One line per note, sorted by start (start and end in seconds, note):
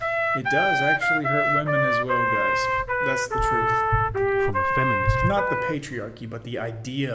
0.00 0.41 E5
0.44 1.00 G5
1.00 1.21 F5
1.23 1.65 E5
1.66 2.07 D5
2.08 2.87 C5
2.87 3.29 B4
3.31 4.13 A4
4.15 4.53 G4
4.53 5.36 C5
5.36 5.78 B4